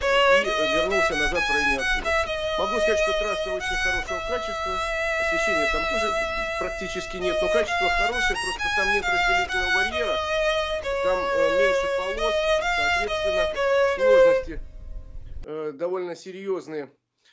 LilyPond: \new Staff \with { instrumentName = "violin" } { \time 4/4 \tempo 4 = 133 cis''4 dis''4 e''8 fis''8 gis''4 | fis''8 e''8 dis''2. | fis''4 e''2.~ | e''1 |
dis''4 f''4 fis''8 ais''8 gis''4 | f''4 fis''4 dis''2 | cis''2. dis''4 | f''4 dis''4 cis''4 c''4 | }